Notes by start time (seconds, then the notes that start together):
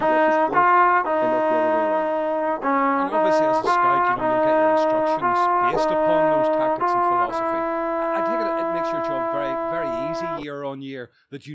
0.00 D#4
0.53 F4
1.04 D#4
2.62 C#4
3.11 D#4
3.65 F4
4.18 D#4
5.21 F4
5.75 D#4
6.79 F4
7.29 E4